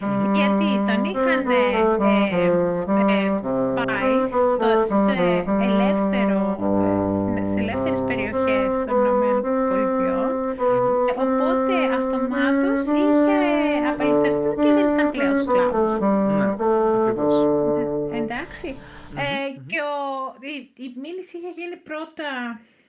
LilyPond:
\new Staff \with { instrumentName = "bassoon" } { \time 4/4 \tempo 4 = 105 g2 c'8 b8 a8 g8 | f4 g4 c4 c'8 b8 | a8 g8 f8 g2 g,8~ | g,4. c4 c'4 b8~ |
b8 c'2 b4 c'8~ | c'4. cis'4 d'4.~ | d'8 d4 d'4 cis'8 b8 a8 | g4 a4 d2 | }